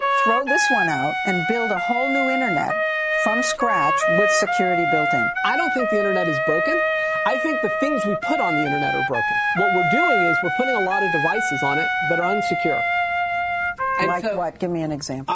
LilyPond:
\new Staff \with { instrumentName = "trumpet" } { \time 4/4 \tempo 4 = 135 cis''4 gis''4 fis''2 | f''2 dis''2 | cis''4 dis''4 f''2 | fis''4 dis''2.~ |
dis''2~ dis''8 f''4 g''8~ | g''8 gis''4 f''2 fis''8~ | fis''8 gis''4 fis''2 f''8~ | f''2. c''4 | }